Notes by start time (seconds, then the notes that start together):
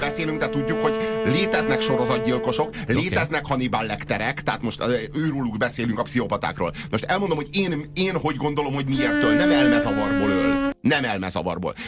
0.00 A3
2.68 D3
8.96 D4
9.84 C#4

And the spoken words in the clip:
beszélünk, de tudjuk, hogy léteznek sorozatgyilkosok, okay. léteznek Hannibal lekterek, tehát most őrülük beszélünk a pszichopatákról. Most elmondom, hogy én, én hogy gondolom, hogy miért öl. Nem elmezavarból öl. Nem elmezavarból.